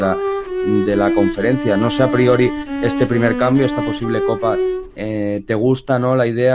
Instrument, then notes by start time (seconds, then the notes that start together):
viola
0.00 G4
0.45 F#4
0.92 E4
1.35 D4
2.66 C#4
3.08 B3
3.55 D4
4.02 G4
4.40 F#4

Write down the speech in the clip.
la, de la conferencia. No sé a priori este primer cambio, esta posible Copa, eh, ¿te gusta no la idea?